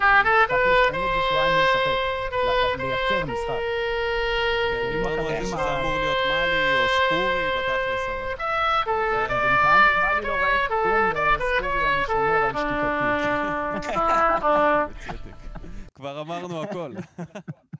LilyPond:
\new Staff \with { instrumentName = "oboe" } { \time 4/4 \tempo 4 = 129 g'8 a'8 b'4 c''2~ | c''4 b'4 c''4 ais'4~ | ais'1 | c''1~ |
c''2 e''4 a'4 | d''2 cis''4 a'4 | d''8 b'8 cis''4 a'4 d'4~ | d'2 e'4 d'4 | }